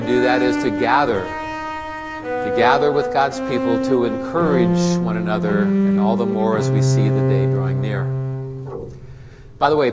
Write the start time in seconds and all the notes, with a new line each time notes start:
0.00 D4
1.15 D#4
2.23 B3
3.30 C4
4.40 F3
5.47 G3
6.54 C3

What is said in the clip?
do that is to gather, to gather with God's people to encourage one another, and all the more as we see the day drawing near. By the way,